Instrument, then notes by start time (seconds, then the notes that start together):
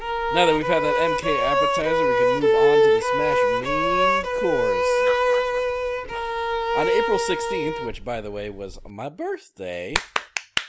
violin
0.00 A#4
0.61 B4
1.22 C#5
1.84 B4
2.41 A4
3.01 B4
3.64 C#5
4.23 B4
6.08 A#4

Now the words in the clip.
Now that we've had that MK appetizer, we can move on to the Smash main course. On April 16th, which by the way was my birthday.